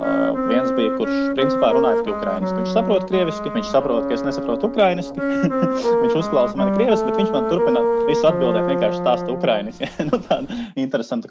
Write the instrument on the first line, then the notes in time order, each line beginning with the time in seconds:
bassoon
0.00 C#4
0.33 C4
1.01 C#4
1.37 C4
1.69 A#3
2.05 G#3
2.39 F#3
3.10 G#3
3.76 C#3
5.15 C#4
5.48 C4
5.82 A#3
6.18 G#3
6.56 G3
6.87 A3
7.56 A#3
8.27 F3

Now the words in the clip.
viens bija, kurš principā runāja tikai ukrainiski. Viņš saprot krieviski, viņš saprot, ka es nesaprotu ukrainiski. viņš uzklausa mani krieviski, bet viņš man turpina visu atbildēt, vienkārši stāsta ukrainiski. nu, tāda interesanta